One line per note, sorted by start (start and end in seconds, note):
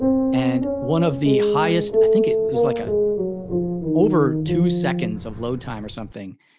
0.00 0.61 C4
0.61 1.24 C#4
1.24 1.88 G#3
1.91 2.53 A3
2.53 2.85 A#3
2.86 3.17 G#3
3.17 3.49 F#3
3.50 3.81 F3
3.81 4.45 D#3
4.48 5.12 F3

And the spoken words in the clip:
And one of the highest i think it was like a over two seconds of load time or something